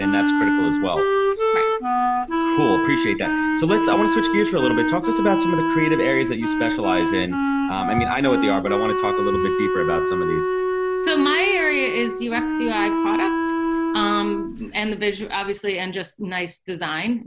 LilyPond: \new Staff \with { instrumentName = "clarinet" } { \time 4/4 \tempo 4 = 132 d'2 g'4 a'4 | b4 e'2 dis'4 | e'2 dis'4 e'4~ | e'2 dis'4 e'4 |
cis'4 b4 cis'4 fis'4~ | fis'1~ | fis'2. dis'4 | e'1 | }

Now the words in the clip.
And that's critical as well. Right. Cool. Appreciate that. So let's, I want to switch gears for a little bit. Talk to us about some of the creative areas that you specialize in. Um, I mean, I know what they are, but I want to talk a little bit deeper about some of these. So my area is UX UI product um, and the visual obviously and just nice design.